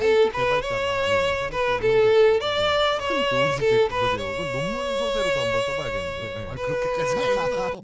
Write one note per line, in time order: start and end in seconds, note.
0.00 0.30 A4
0.33 0.61 B4
0.61 1.50 C#5
1.51 1.80 B4
1.81 2.40 A4
2.40 2.99 D5
2.99 3.59 C#5
3.59 3.89 A4
3.90 4.17 B4
4.17 6.55 C#5
6.56 7.75 B4